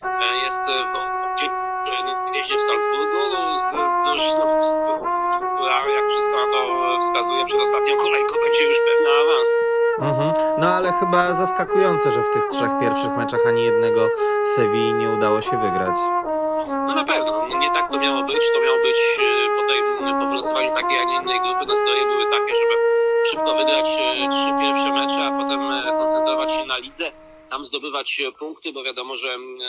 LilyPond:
\new Staff \with { instrumentName = "trombone" } { \time 4/4 \tempo 4 = 72 fis'2. gis'4 | fis'8 f'8 dis'4 f'8 fis'8 gis'4 | f'4 gis'4 ais'2 | dis'4 f'8 fis'8 gis'4 cis'4 |
ais'4 gis'4. fis'8 f'8 dis'8 | cis'8 dis'8 f'8 cis'8 ais'4 gis'4 | cis'8 dis'8 f'8 fis'8 gis'4 ais'4 | dis'4 cis'2 dis'4 | }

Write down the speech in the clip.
jest w jeździe w Salzburgu z drużyną, która jak wszystko na to wskazuje przed ostatnią kolejką będzie już pewna awans. Mhm. No ale chyba zaskakujące, że w tych trzech pierwszych meczach ani jednego Sewilli nie udało się wygrać. No na pewno, nie tak to miało być. To miało być po, tej, po wylosowaniu takiej, a nie innej grupy. Nastroje były takie, żeby szybko wygrać trzy pierwsze mecze, a potem koncentrować się na lidze, tam zdobywać punkty, bo wiadomo, że